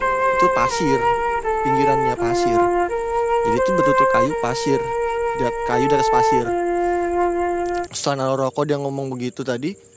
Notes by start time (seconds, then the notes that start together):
0.00 C5
0.70 A#4
1.43 A4
2.17 F4
2.89 A#4
3.56 C5
4.29 A#4
5.70 A4
6.43 F4